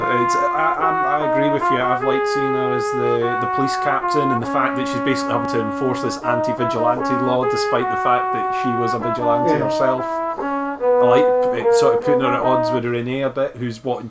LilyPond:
\new Staff \with { instrumentName = "trombone" } { \time 4/4 \tempo 4 = 150 f'2 fis'4 dis'4 | f'8 fis'8 gis'2. | fis'2 f'4 cis'4~ | cis'2.~ cis'8 dis'8~ |
dis'8 e'8 dis'8 cis'4 gis'4 fis'8~ | fis'2~ fis'8 e'8 d'4 | dis'4 e'4 cis'4 b4~ | b4 ais4 b8 cis'8 dis'4 | }